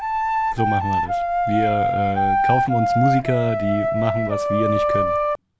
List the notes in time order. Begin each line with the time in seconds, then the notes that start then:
0.00 A5
0.56 G5
0.80 A5
1.07 F5
2.14 G5
2.68 F5
3.22 E5
4.29 D5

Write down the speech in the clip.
So machen wir das. Wir äh, kaufen uns Musiker, die machen, was wir nicht können.